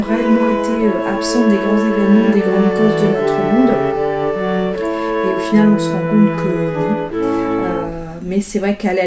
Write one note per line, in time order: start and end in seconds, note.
0.00 0.80 G#3
0.00 2.38 E4
0.00 0.79 B4
0.00 0.81 B4
0.80 1.98 A3
0.80 6.32 A4
0.80 2.36 C#5
1.99 2.37 G3
2.36 2.76 F#3
2.36 3.18 F#4
2.36 3.14 D5
2.78 3.17 E3
3.14 3.56 D3
3.14 4.33 G4
3.14 3.93 E5
3.56 3.95 C#3
3.95 4.34 D3
3.95 4.75 D5
4.33 4.73 F#3
4.33 4.73 F#4
4.75 5.52 A3
4.75 6.71 E4
4.75 5.53 C#5
5.52 7.09 E3
5.52 7.11 B4
6.32 7.11 G#4
6.71 7.10 D4
7.09 7.88 A2
7.09 7.90 E4
7.09 7.90 A4
7.15 7.94 C#4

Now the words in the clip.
réellement été absentes des grands événements, des grandes causes de notre monde? Et au final, on se rend compte que non. mais c'est vrai qu'à la